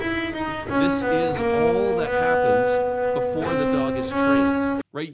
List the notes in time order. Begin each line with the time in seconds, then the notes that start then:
0.00 E4
0.33 D#4
0.69 C#4
1.01 B3
1.36 A#3
2.05 B3
3.45 C4
4.10 C#4